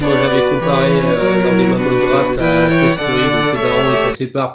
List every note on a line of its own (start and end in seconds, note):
0.00 0.59 B3
0.00 0.28 D4
0.00 0.30 C#5
0.00 0.60 D5
0.28 0.58 F#4
0.28 1.17 B4
0.59 1.19 E3
0.59 0.89 G4
0.59 1.76 C#5
0.90 1.16 C#4
1.16 1.79 F#3
1.16 1.46 F#4
1.16 1.76 A#4
1.49 1.76 E4
1.76 2.38 B2
1.76 2.36 D4
1.76 2.36 F#4
1.76 2.36 B4
2.38 2.98 E3
2.38 2.98 E4
2.38 2.69 B4
2.38 2.95 G5
2.69 2.96 C#5
2.95 3.55 D3
2.95 3.85 A4
2.95 3.55 D5
2.95 3.54 F#5
3.54 4.14 A3
3.54 4.14 C#5
3.54 4.13 E5
3.85 4.14 G4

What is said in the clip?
moi j'avais comparé euh, lors de ma mock draft à Curry, donc ses parents ils s'en séparent